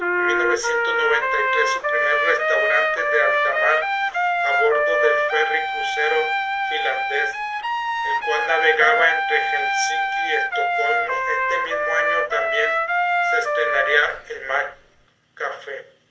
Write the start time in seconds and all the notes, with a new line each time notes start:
0.00 F4
0.62 A#4
1.21 C5
1.82 D5
2.38 D#5
2.97 D5
3.52 D#5
3.81 G5
4.13 F5
4.71 D5
5.29 G5
7.32 G#5
7.62 A#5
8.21 G#5
8.48 G5
8.79 F5
9.07 G5
10.51 F5
11.08 C5
11.70 D5
12.30 E5
12.87 F5
13.45 D5